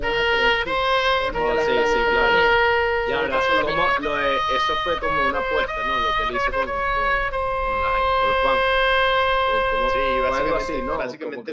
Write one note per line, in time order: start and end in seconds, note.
0.02 0.65 A#4
0.65 1.32 C5
1.33 3.30 A#4
3.30 3.64 C5
3.66 3.99 C#5
4.02 5.01 D#5
5.01 5.33 C#5
5.33 5.67 C5
5.67 6.32 D#5
6.32 6.49 C#5
6.52 6.66 C5
6.66 7.31 C#5
7.31 10.98 C5